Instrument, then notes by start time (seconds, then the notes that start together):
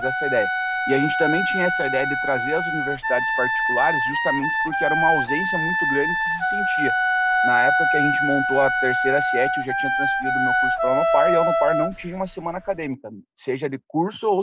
clarinet
0.00 F#5
3.02 A5
4.12 A#5
4.40 A5
4.69 G5
5.26 A5
6.39 F#5
9.67 G5
10.23 F#5
10.77 E5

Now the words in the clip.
dessa ideia. E a gente também tinha essa ideia de trazer as universidades particulares justamente porque era uma ausência muito grande que se sentia. Na época que a gente montou a terceira SIET, eu já tinha transferido meu curso para a Unopar, e a Unopar não tinha uma semana acadêmica, seja de curso ou